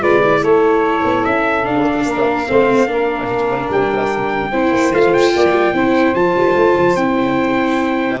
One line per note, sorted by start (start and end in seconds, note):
0.00 0.42 G#3
0.00 0.21 F4
0.00 0.41 B4
0.00 0.43 D5
0.23 1.63 E4
0.41 1.03 A3
0.41 2.05 A4
0.41 1.24 C#5
1.04 1.24 B3
1.24 1.65 C#4
1.24 1.65 E5
1.63 2.45 D4
1.63 2.05 D4
1.63 3.69 F5
2.05 2.46 A#3
2.05 2.48 A#4
2.46 2.87 A3
2.46 2.86 C4
2.46 2.89 C5
2.86 3.68 A#3
2.86 4.50 D4
2.86 4.51 A#4
3.69 4.51 G3
3.69 4.94 G5
4.51 4.71 C4
4.51 4.93 E4
4.51 5.32 C5
4.71 4.91 A#3
4.92 5.33 A3
4.92 5.74 F4
4.92 5.13 F5
5.13 6.14 G5
5.35 5.73 A#3
5.35 5.74 D5
5.73 6.14 C4
5.73 6.14 E4
5.73 8.17 C5
6.14 6.35 F3
6.14 6.96 F4
6.14 6.96 A5
6.35 6.55 G3
6.55 6.75 A3
6.77 6.95 F3
6.95 8.17 C4
6.95 8.17 E4
6.95 8.17 G5